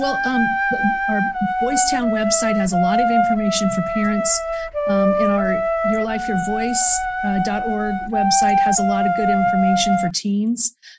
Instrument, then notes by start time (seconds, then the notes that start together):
flute
0.00 G5
1.32 F#5
2.00 E5
2.71 F5
3.35 E5
4.73 D5
5.37 E5
6.06 F#5
8.11 G5
8.75 F5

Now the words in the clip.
Well, um, our Boystown website has a lot of information for parents. Um, our Your Life, Your Voice uh, .org website has a lot of good information for teens.